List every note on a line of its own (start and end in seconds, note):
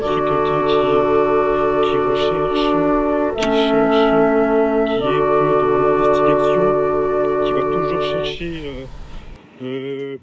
0.00 2.49 D3
0.00 3.37 F#4
0.00 8.34 A4
0.00 3.33 D5
2.49 3.32 D4
3.35 5.00 A3
3.35 5.03 C#4
3.35 5.00 E5
5.00 8.34 D3
5.00 8.36 F#4
5.00 8.33 D5